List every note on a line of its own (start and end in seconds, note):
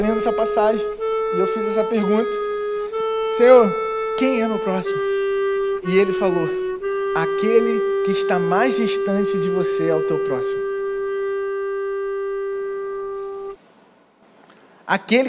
0.01 0.98 G#4
0.98 1.94 A4
1.94 2.90 G#4
2.90 4.83 A4
4.83 5.80 G4
5.82 6.78 F#4
6.79 13.56 G4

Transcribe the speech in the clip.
lendo essa passagem e eu fiz essa pergunta: Senhor, quem é meu próximo? E ele falou: Aquele que está mais distante de você é o teu próximo. Aquele